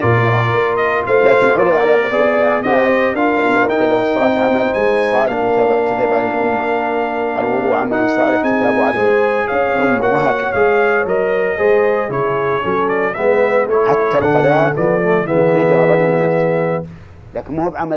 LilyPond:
<<
  \new Staff \with { instrumentName = "trumpet" } { \time 4/4 \tempo 4 = 114 d''4. dis''8 f''4 d''4~ | d''4 dis''4 f''4 g''4~ | g''4 gis''4 f''2~ | f''2. fis''4 |
gis''2 f''4 fis''4 | f''4 dis''2 cis''4~ | cis''8 d''8 e''4 cis''4 fis''4 | d''4 e''2. | }
  \new Staff \with { instrumentName = "horn" } { \time 4/4 ais'2 c''4 ais'4 | d''4 c''4 ais'2 | c''2 ais'2~ | ais'1 |
gis'4 c''4 cis''2~ | cis''2 c''4 gis'4 | a'4 b'4 a'2~ | a'4 gis'2. | }
  \new Staff \with { instrumentName = "trombone" } { \time 4/4 f'2.~ f'8 ais'8 | gis'4 g'4 f'4 dis'4~ | dis'2 d'2~ | d'2. dis'4~ |
dis'4 gis'2 fis'4 | gis'4 ais'4 gis'4 e'4 | cis'4 b4 e'4 d'8 cis'8 | b8 a8 b2. | }
  \new Staff \with { instrumentName = "tuba" } { \time 4/4 ais,4 ais4 a4 ais4 | b4 c'4 d'4 dis'4 | c'4 gis4 ais2~ | ais2. dis'4 |
c'4 gis4 cis'8 c'8 ais4 | gis4 fis4 gis4 cis4 | fis4 gis4 a4 d4 | f4 e2. | }
>>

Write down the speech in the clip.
يمكن يراها. لكن عرض على الرسول الأعمال يعني مثل قيل في الصلاة عمل صالح يتابع تتابع عليه الأمة. الوضوء عمل صالح تتابع عليه الأمة. وهكذا. حتى القذاة يخرجها الرجل من المسجد. لكن مو بعمل